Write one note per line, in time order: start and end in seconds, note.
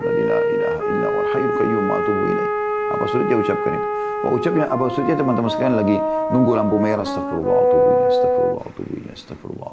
0.00 0.78 A#4
0.79 4.69 G#4
4.69 5.44 F4
5.44 7.00 D#4
7.03 7.41 C#4
7.41 8.58 B3